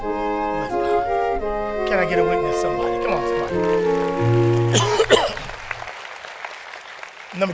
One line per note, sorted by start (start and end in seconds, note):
0.00 0.70 G#3
0.00 0.68 D#4
0.00 0.69 C5
0.00 0.69 G#5
0.68 1.39 C#4
0.68 1.02 F4
0.68 1.04 G#4
0.68 1.39 F5
1.04 1.39 G4
1.04 1.40 A#4
1.39 2.09 G#3
1.39 1.73 G#4
1.39 3.15 C5
1.39 2.09 D#5
1.73 2.08 F#4
2.09 2.76 A3
2.09 3.48 F4
2.09 2.42 F5
2.42 2.77 D#5
2.76 3.45 A#3
2.76 3.48 C#5
3.16 3.50 A#4
3.48 4.19 F3
3.48 3.81 D#4
3.48 4.15 A4
3.48 3.81 C5
3.81 4.85 C#4
3.81 4.85 A#4
4.15 4.89 A#2
4.15 4.85 F4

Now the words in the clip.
with God. Can I get a witness, somebody? Come on, somebody. Number